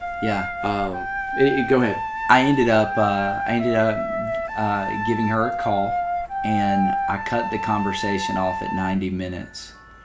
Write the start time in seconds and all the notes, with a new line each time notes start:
0.00 F5
0.92 G5
1.78 A5
2.70 G5
3.58 E5
4.47 A5
5.38 F5
6.28 G5
7.15 A5